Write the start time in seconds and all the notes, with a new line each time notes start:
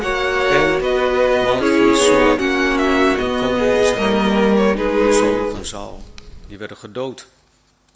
0.00 A#3 F#4 C#5 F#5
0.80 B3 B4 D#5
1.59 C#4 E4 G#4 C#5
1.98 B3 D#4
2.37 A#3 C#4 F#4 F#5
2.77 E5
3.17 B3 D#5
3.59 G#4
3.96 G3 A#3 A#4
4.56 C#5
4.74 G#3 D#4 G#4 B4